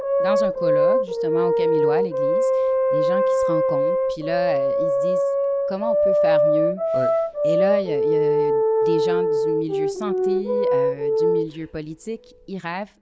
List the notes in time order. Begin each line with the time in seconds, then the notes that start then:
0.00 C#5
0.54 C5
1.07 A#4
2.10 C5
4.20 C#5
5.79 D5
6.77 E5
7.33 D5
7.85 A4
9.68 G4
9.95 F#4
10.44 B4
10.97 A4